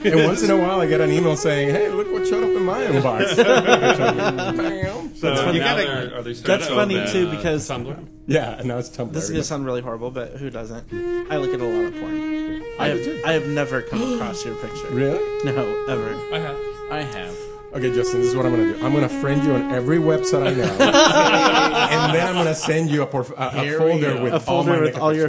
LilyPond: \new Staff \with { instrumentName = "viola" } { \time 4/4 \tempo 4 = 88 dis'8 e'8 fis'4 gis'4 fis'4 | gis'8 fis'2 e'8 dis'4~ | dis'1~ | dis'1 |
f'8 fis'8 f'8 dis'4 ais'4.~ | ais'8 gis'2.~ gis'8~ | gis'2 fis'4 e'8 dis'8 | cis'4 fis'4. e'8 dis'4 | }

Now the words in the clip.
And once in a while, I get an email saying, "Hey, look what showed up in my inbox." Bam. so Now you gotta. are they That's funny, open, too, uh, because- Tumblr? yeah, and now it's Tumblr. This is gonna sound really horrible, but who doesn't? I look at a lot of porn. I do have, too. I have never come across your picture. really? No, ever. I have. I have. Okay, Justin, this is what I'm going to do. I'm going to friend you on every website I know, and then I'm going to send you a, porf- a, a folder with A all folder my with all your